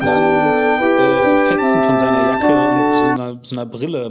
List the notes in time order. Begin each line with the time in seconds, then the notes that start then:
0.00 B3 D4 G4 G5
0.41 A4
0.77 E4 G4 B4
1.23 D4
1.58 C4 E5 A5
2.39 D4 F#4 D5
2.76 A4